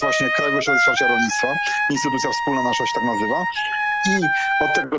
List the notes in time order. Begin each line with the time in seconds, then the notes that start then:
0.00 D#5
0.65 F5
0.96 G5
1.28 G#5
1.94 A#5
3.55 G#5
4.21 G5